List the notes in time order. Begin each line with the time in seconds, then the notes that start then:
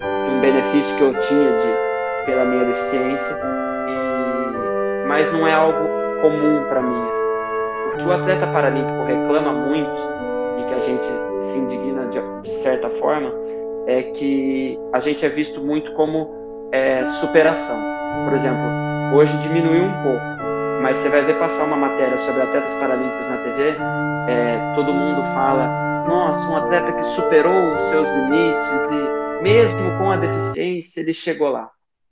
0.00 G3 D4 B4 G5
1.12 A3 A4 C5 F5
2.25 B3 G4 D5
3.40 C4 E5
3.95 C5
4.52 G3 B4 D5
5.65 G#3 E4 E5
6.79 A3 A4 C#5
7.93 D3 D4 F#5
9.05 D4
9.60 C#4
10.18 B3 B4
10.75 A3
11.28 G3 E5
12.44 A3 C#4 A4
16.97 D4 F#5
18.12 D3
20.36 A3 C#4 E5
23.75 D3 D4 F5
24.87 F3
25.49 D3
26.03 F3 D5
26.58 A#3 F4
27.15 A3 A#4 E5
27.73 G3 F5
28.03 G5
28.28 A3 A4 F5
28.90 E5
29.44 A2 C#4
30.04 G4